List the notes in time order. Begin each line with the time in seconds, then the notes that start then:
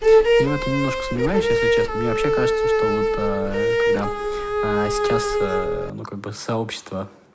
0.02 A4
0.24 A#4
0.45 C5
1.18 A#4
1.32 A4
1.42 A#4
1.87 A4
3.53 A#4
4.02 G#4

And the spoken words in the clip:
Я в этом немножко сомневаюсь, если честно. Мне вообще кажется, что вот э, когда э, сейчас, э, ну, как бы сообщество